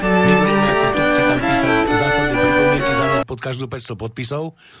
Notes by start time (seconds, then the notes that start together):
0.00 F#3 A4 D5 A5
0.44 G3 G4 A#5
0.71 A3
0.93 B3 D4 G5
1.36 C#4 E4 F5 A5
1.62 A4 G5
1.86 D4 F#5
2.30 B3 B4 G5
2.76 A#3 C#4 C#5 F#5
3.02 E5